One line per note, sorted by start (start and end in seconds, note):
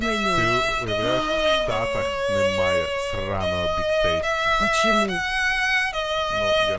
0.01 0.85 E5
0.87 1.69 D#5
1.69 3.38 C#5
3.40 4.23 D#5
4.23 5.07 E5
5.08 5.92 F#5
5.92 6.77 D#5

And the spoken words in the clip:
меню. Ти уявляєш, в Штатах немає сраного біктейсті. Почому? Ну, я